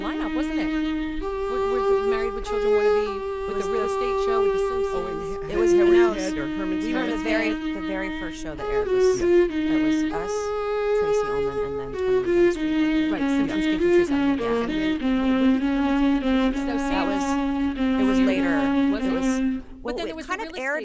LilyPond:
\new Staff \with { instrumentName = "viola" } { \time 4/4 \tempo 4 = 98 dis'2 g'2 | gis'4 g'2.~ | g'4 f'4 dis'2~ | dis'2 gis'8 fis'8 f'8 dis'8~ |
dis'8 gis'2. fis'8 | f'8 dis'4 cis'8 dis'8 f'8 cis'8 ais8 | dis'8 c'4 cis'4 c'8 cis'4~ | cis'4 c'4 cis'4 c'4 | }